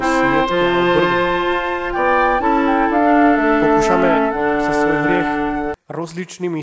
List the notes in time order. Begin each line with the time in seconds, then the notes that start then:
0.00 C4 E4 C5 G5
0.47 F3 F4 A5
1.46 F4
1.92 B3 D5 G5
2.39 C#4 E4 A4 A5
2.66 G5
2.90 D4 F5
3.03 D4
3.36 A3 E5
3.84 C#4
4.30 D3 D4 F#5